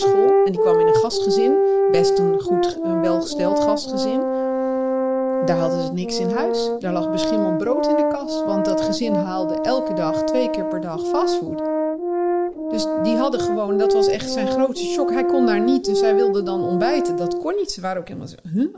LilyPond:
\new Staff \with { instrumentName = "horn" } { \time 4/4 \tempo 4 = 110 g'4 a'4 g'2~ | g'8 f'8 e'4 d'4 c'4~ | c'2. ais4~ | ais8 dis'4. d'4 dis'4~ |
dis'8 d'8 dis'2. | f'4 dis'4 f'4 dis'4~ | dis'8 f'8 g'4 c'4 f'4~ | f'4 g'4 f'2 | }